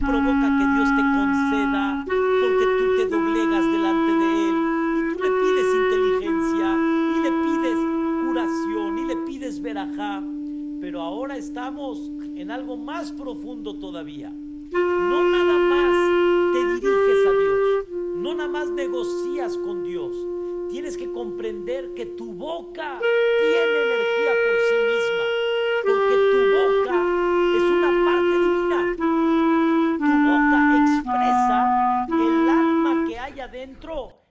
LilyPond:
\new Staff \with { instrumentName = "clarinet" } { \time 4/4 \tempo 4 = 58 cis'2 fis'4 e'4~ | e'4 fis'4 e'2~ | e'4 d'2.~ | d'2~ d'16 f'4.~ f'16~ |
f'16 g'4 f'2~ f'8.~ | f'2~ f'16 ais'4.~ ais'16~ | ais'4 g'4 f'2 | e'4 d'4 b4 e'4 | }